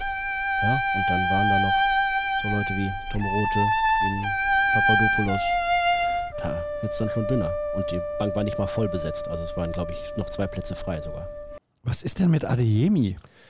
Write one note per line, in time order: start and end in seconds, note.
0.00 3.16 G5
3.20 4.23 A5
4.23 5.27 G5
5.27 6.32 F5
6.32 11.58 D5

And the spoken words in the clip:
Ja, und dann waren da noch so Leute wie Tom Rote, wie ein Papadopoulos. Da wird es dann schon dünner. Und die Bank war nicht mal voll besetzt. Also es waren, glaube ich, noch zwei Plätze frei sogar. Was ist denn mit Adeyemi?